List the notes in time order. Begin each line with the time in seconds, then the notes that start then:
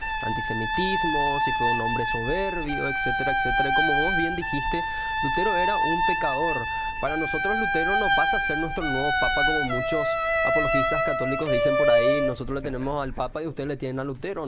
0.00 A5
2.67 G5
4.41 A5
7.06 G5
8.80 F#5
9.69 E5
11.46 D5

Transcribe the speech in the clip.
antisemitismo, si fue un hombre soberbio, etcétera, etcétera. Y como vos bien dijiste, Lutero era un pecador. Para nosotros Lutero no pasa a ser nuestro nuevo papa como muchos apologistas católicos dicen por ahí, nosotros le tenemos al papa y usted ustedes le tienen a Lutero.